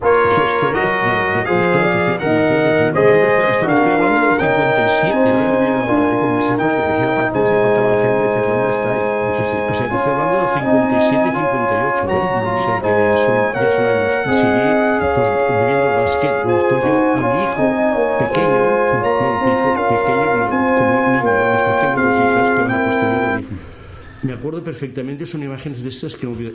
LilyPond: <<
  \new Staff \with { instrumentName = "trumpet" } { \time 4/4 \tempo 4 = 82 cis''4 dis''4 f''4 fis''4 | dis''4 f''4 g''4 gis''4~ | gis''4 g''4 gis''2~ | gis''1~ |
gis''8 ais''4 gis''4 fis''4.~ | fis''8 f''2 gis''4.~ | gis''2 ais''4 f''4 | gis''4 g''4 f''4 g''4 | }
  \new Staff \with { instrumentName = "horn" } { \time 4/4 ais'2 c''8 d''8 dis''4 | c''4 ais'2 c''4 | ais'2 c''2~ | c''4. cis''4 dis''4 cis''8~ |
cis''4. c''4 cis''4 dis''8~ | dis''8 cis''2 c''4 cis''8 | dis''8 cis''8 c''4 cis''8 c''8 ais'4 | c''4 cis''4 gis'4 ais'4 | }
  \new Staff \with { instrumentName = "trombone" } { \time 4/4 f'4 fis'4 gis'4 ais'4 | gis'4 fis'8 f'8 dis'2 | f'4 dis'2.~ | dis'4. f'4 dis'4 f'8~ |
f'8 fis'8 f'8 dis'4 ais'4 gis'8~ | gis'2. fis'8 f'8 | dis'4 f'2.~ | f'2. e'4 | }
  \new Staff \with { instrumentName = "tuba" } { \time 4/4 ais4 fis4 f4 dis4 | gis4 d'4 cis'4 c'4 | d'4 dis'4 gis2~ | gis4. cis'4 c'4 cis'8~ |
cis'8 fis4 gis4 ais4 c'8~ | c'8 cis'2 f'8 dis'8 cis'8 | c'8 ais8 gis4 ais8 c'8 cis'4 | c'4 ais4 c'2 | }
>>